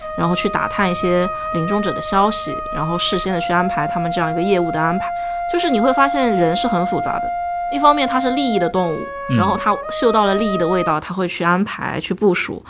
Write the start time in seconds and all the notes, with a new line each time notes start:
0.00 D#5
3.28 F5
8.73 C#5
9.82 D#5